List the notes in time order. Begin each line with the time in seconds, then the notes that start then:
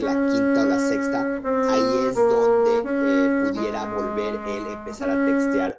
0.00 C#4
1.43 C4
2.14 A#3
2.83 C#4
3.55 G#3
4.99 C#4